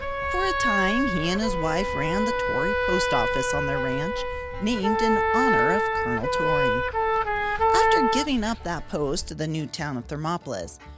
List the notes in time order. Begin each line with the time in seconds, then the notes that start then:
0.00 C#5
1.41 B4
4.82 A4
6.22 B4
6.93 A4
7.25 G#4
7.59 A4